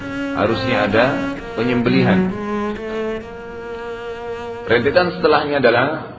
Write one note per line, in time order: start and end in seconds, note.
0.00 0.45 C#4
0.49 0.91 C4
0.91 1.36 C#4
1.39 1.85 A#3
1.85 2.30 F#3
2.30 2.75 G#3
2.76 3.21 A3
3.21 5.27 A#3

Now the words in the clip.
Harusnya ada penyembelihan. Rentetan setelahnya adalah